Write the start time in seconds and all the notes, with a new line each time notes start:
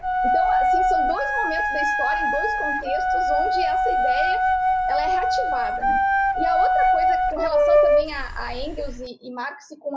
0.00 F#5
1.12 G#5
2.84 F#5
5.80 G5
6.33 F#5
7.35 E5
7.50 D5